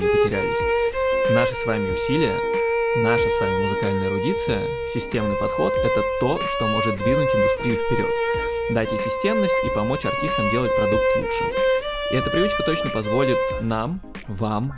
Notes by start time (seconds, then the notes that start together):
0.00 G#4
0.31 A#4
0.92 C5
1.51 A#4
5.17 C5
6.35 C#5
6.98 C5
7.57 A#4
8.83 C5
10.02 C#5
10.63 C5
11.21 A#4
11.51 C5
11.81 D5
13.03 C5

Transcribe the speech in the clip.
не потерялись. Наши с вами усилия Наша с вами музыкальная эрудиция, системный подход– это то, что может двинуть индустрию вперед, дать ей системность и помочь артистам делать продукт лучше. И эта привычка точно позволит нам, вам,